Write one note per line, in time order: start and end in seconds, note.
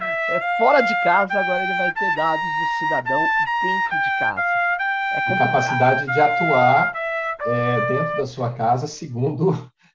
0.00 0.40 E5
0.40 1.27 F5
1.28 1.94 G5
1.95 2.16 A5
2.16 3.03 A#5
3.04 3.46 A5
3.46 3.89 A#5
3.90 4.33 G5
4.36 4.78 F5
4.78 6.06 G5
6.06 6.93 F5
6.93 7.37 E5
7.40 8.26 D5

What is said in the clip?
é, fora de casa, agora ele vai ter dados do cidadão dentro de casa. É e capacidade de atuar é, dentro da sua casa segundo